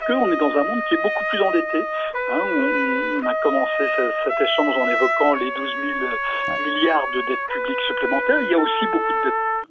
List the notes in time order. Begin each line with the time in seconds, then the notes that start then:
0.00 D#5
2.14 B4
3.21 D#5
4.28 E5
5.33 C#5
7.49 B4
8.57 A4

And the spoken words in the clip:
qu'on est dans un monde qui est beaucoup plus endetté. Hein, on, a commencé cet échange en évoquant les 12 000 milliards de dettes publiques supplémentaires. Il y a aussi beaucoup de dettes